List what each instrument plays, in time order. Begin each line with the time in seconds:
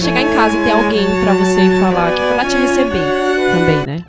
0.00 cello A3, viola E4, violin C#5 G#5
0.50 cello G#3
0.94 cello F#3, viola F#4, violin A5
1.90 cello B3, violin D5 G#5
2.42 cello C#4, viola F4, violin C#5
2.88 cello D4, viola F#4, violin F#5
3.37 violin B4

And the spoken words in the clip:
chegar em casa e ter alguém pra você falar que pra te receber também, né?